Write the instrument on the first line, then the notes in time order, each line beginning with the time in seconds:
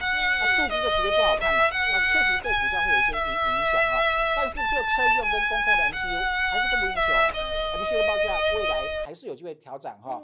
violin
0.00 F#5
0.69 D#5
1.40 E5
1.71 F#5
2.44 G#5
3.12 E5
4.56 A5
5.22 G#5
5.92 F#5
6.95 E5
7.33 D#5